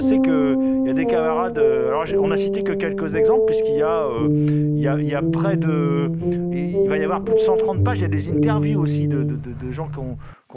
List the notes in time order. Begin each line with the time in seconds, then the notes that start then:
0.00 C4
1.02 A#3
1.53 A3
2.08 G3
3.12 A3
4.17 D3
5.17 E3
6.21 F3
6.72 G3
7.26 A3
7.75 G2
8.30 D3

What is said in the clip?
sais qu'il y a des camarades. euh, alors, on a cité que quelques exemples, puisqu'il y a. il y, a, près de. Il va y avoir plus de 130 pages. Il y a des interviews aussi de, gens qui ont, qui